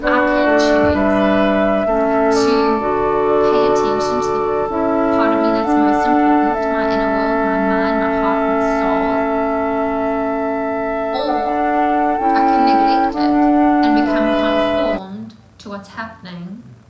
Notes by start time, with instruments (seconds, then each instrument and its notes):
0.00 bassoon B3, clarinet D4, oboe F#4, flute D5
0.45 bassoon A3
0.93 bassoon G3, oboe B4, flute E5
1.85 bassoon A3, clarinet C#4, oboe A4
2.34 flute D5
2.79 bassoon D3, clarinet F#4
4.69 bassoon C#4, clarinet E4, flute E5
5.62 clarinet D4, bassoon D4, flute F#5
6.53 bassoon A3, clarinet C#4, flute E5
11.24 bassoon D4, clarinet D4, flute F#5
12.17 bassoon C#4, clarinet E4, flute G5
13.12 bassoon D4, clarinet D4, flute F#5
14.04 bassoon G#3, oboe B4, flute E5